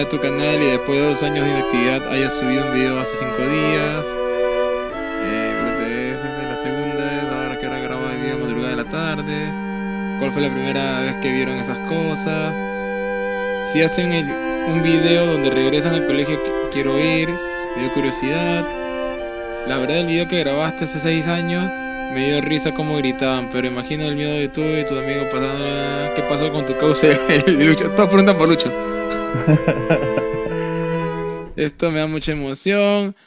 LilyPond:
<<
  \new Staff \with { instrumentName = "violin" } { \time 4/4 \tempo 4 = 61 d''4 g''4 fis''4 e''4 | d''4 e''4 fis''2~ | fis''4 g''2.~ | g''1~ |
g''4. a''2 g''8~ | g''1~ | g''4 e''4 f''4 e''4 | d''4 e''4 c''4 b'4 | }
  \new Staff \with { instrumentName = "violin" } { \time 4/4 b'4. cis''8 d''4 cis''4 | b'4 a'2.~ | a'4 ais'2.~ | ais'8 b'2 c''4.~ |
c''2~ c''8 d''4.~ | d''8 c''2.~ c''8~ | c''2 d''4 c''4 | b'2~ b'8 a'4 gis'8 | }
  \new Staff \with { instrumentName = "viola" } { \time 4/4 fis'4 g'4 a'4. g'8 | fis'4 e'4 d'2~ | d'1~ | d'2~ d'8 e'8 f'8 g'8 |
f'8 g'8 e'8 f'2~ f'8~ | f'8 e'2.~ e'8~ | e'4 a'4 g'2~ | g'4 e'2. | }
  \new Staff \with { instrumentName = "cello" } { \time 4/4 b4 e'4 d'4 a4 | b4 cis'4 d'2 | d4 g2.~ | g2~ g8 c'8 d'8 e'8 |
d'8 e'8 c'8 f'8 e'8 d'8 c'8 ais8~ | ais8 c'2.~ c'8~ | c'2 b4 c'4 | g4 gis4 a4 e4 | }
>>